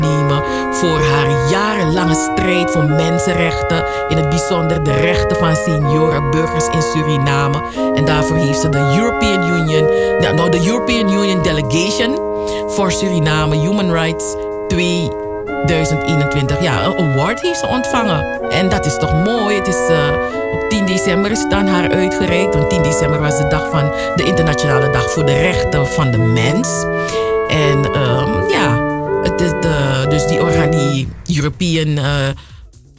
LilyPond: <<
  \new Staff \with { instrumentName = "trumpet" } { \time 4/4 \tempo 4 = 62 cis''2 fis''4 f''4~ | f''4 dis''4 cis''2 | dis''4 f''4 dis''4 cis''4 | c''1 |
f''4 e''4 gis''4 fis''4 | d''4 e''4 fis''4 e''4 | fis''8 e''8 d''4 e''4. d''8 | cis''4 d''4 b'4 e''4 | }
  \new Staff \with { instrumentName = "horn" } { \time 4/4 gis'4 ais'4. c''8 cis''4~ | cis''4 c''4 ais'2 | gis'2 ais'2 | gis'1~ |
gis'2 cis''2 | b'4 a'8 g'8 fis'4 b'4 | cis''4 b'2 a'8 gis'8 | a'2. g'4 | }
  \new Staff \with { instrumentName = "trombone" } { \time 4/4 f'2 fis'4 gis'4~ | gis'2 f'2 | dis'4 cis'4 ais4 dis'4~ | dis'1 |
cis'2 e'4 fis'4~ | fis'4 e'4 d'2 | cis'4 fis'4 b4 e'4~ | e'4 d'2 b4 | }
  \new Staff \with { instrumentName = "tuba" } { \time 4/4 cis'8 c'8 ais4 dis'4 cis'4~ | cis'4 gis4 ais2 | c'4 cis'4 g2 | gis1 |
cis'2~ cis'8 b8 ais4 | b4 cis'4 d'4 gis4 | ais4 b8 a8 gis8 fis8 e4 | a8 g8 fis8 d8 g8 fis8 g8 e8 | }
>>